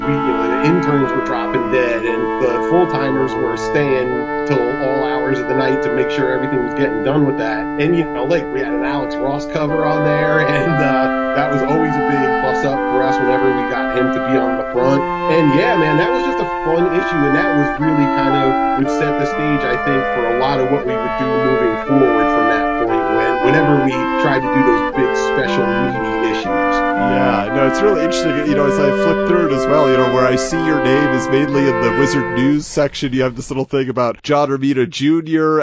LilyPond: <<
  \new Staff \with { instrumentName = "flute" } { \time 4/4 \tempo 4 = 59 a'4 b'4 cis''2 | fis''1~ | fis''4. d''4 e''4 fis''8~ | fis''8 g''4 e''4 a''4.~ |
a''8 g''4 a''8 g''8 f''4.~ | f''8 e''4 f''4 g''4 a''8~ | a''8 g''4. f''4 e''4 | d''4 e''4 c''2 | }
  \new Staff \with { instrumentName = "oboe" } { \time 4/4 e'2 a'2~ | a'1~ | a'4. g'2 a'8~ | a'8 g'2 c''4.~ |
c''8 d''4 e''4 d''4.~ | d''8 cis''4 d''4 b'4 c''8 | d''8 c''8 b'8 c''8 d''8 b'8 g'8 c''8 | b'4 c''4 g'4 a'4 | }
  \new Staff \with { instrumentName = "clarinet" } { \time 4/4 cis'4 e'2. | d'1~ | d'2~ d'8 c'4.~ | c'8 d'4 c'4 f'4.~ |
f'4. e'4 a'4 b'8~ | b'8 a'2 g'8 f'8 e'8 | d'8 g'8 f'8 e'8 d'4 e'8 f'8 | g'2 e'4 f'4 | }
  \new Staff \with { instrumentName = "bassoon" } { \time 4/4 a4 gis4 a4 a,4 | d1~ | d8 d'4 b4 c'4 a8~ | a8 b4 c'4 f4 f'8~ |
f'8 e'8 d'8 cis'4 d'8 gis4~ | gis8 a4 d'4 e'8 d'8 c'8 | b8 a8 g8 a8 b8 g8 c'4 | g4 c'4 c4 f4 | }
>>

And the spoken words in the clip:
We, you know, the interns were dropping dead and the full timers were staying till all hours of the night to make sure everything was getting done with that. And, you know, like we had an Alex Ross cover on there and, uh, that was always a big plus up for us whenever we got him to be on the front. And yeah, man, that was just a fun issue. And that was really kind of would set the stage, I think, for a lot of what we would do moving forward from that point when, whenever we tried to do those big special meaty issues. Yeah, no, it's really interesting. You know, as I flip through it as well, you know, where I see your name is mainly in the Wizard News section. You have this little thing about John Romita Jr.